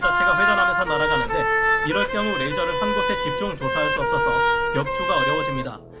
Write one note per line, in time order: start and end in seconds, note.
0.01 0.85 F4
0.85 1.27 A#4
1.28 1.89 A4
1.89 2.08 B4
2.08 2.49 C5
2.49 3.54 B4
3.60 4.00 C5
4.00 4.84 A#4
4.85 5.65 C5